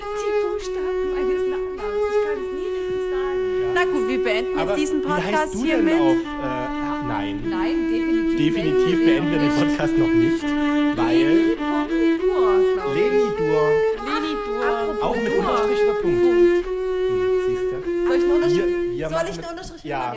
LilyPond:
\new Staff \with { instrumentName = "viola" } { \time 4/4 \tempo 4 = 101 gis'4 fis'2 gis'4 | fis'1~ | fis'4. e'4 d'4.~ | d'8 e'2 fis'8 e'8 d'8~ |
d'8 e'4 d'4 e'4 d'8 | e'8 fis'4 gis'4 a'4 gis'8~ | gis'4. ais'8 gis'4 f'4 | fis'2 f'2 | }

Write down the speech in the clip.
die Buchstaben meines Nachnamens. Ich kann es nie richtig sagen. Ja. Na gut, wir beenden Aber jetzt diesen wie heißt Podcast du denn hiermit. auf... Äh, nein. Nein, definitiv. Definitiv beenden wir den noch Podcast noch nicht, weil... Leni.dur, glaube ich. Leni Dur, Leni Dur. Apropos auch mit Dur. Unterstrich oder Punkt? Punkt. Hm, siehst du? Soll ich einen Unterstrich? Wir- wir Soll machen ich einen Unterstrich Ja, machen?